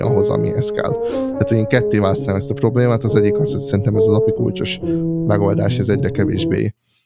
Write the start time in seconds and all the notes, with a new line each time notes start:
0.02 G#3
0.88 A#3
1.11 C4
1.33 C#4
1.74 G#3
2.17 C#3
3.07 G#3
3.48 C#3
3.94 A3
4.36 F#3
4.82 E3
5.68 B2
5.92 C#3
6.14 D#3
6.37 E3